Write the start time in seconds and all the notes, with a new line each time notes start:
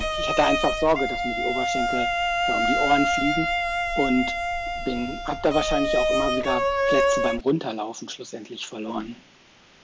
0.00 D#5
0.95 F5
5.50 D#5
6.44 C#5